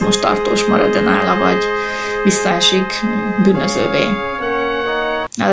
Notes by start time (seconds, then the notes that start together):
0.00 G#3 G#4 C5 D#5
3.53 C#4 C#5 F5
4.38 A#3 C#4 F#5
4.86 D#4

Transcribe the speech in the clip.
most tartós marad-e nála, vagy visszaesik bűnözővé. A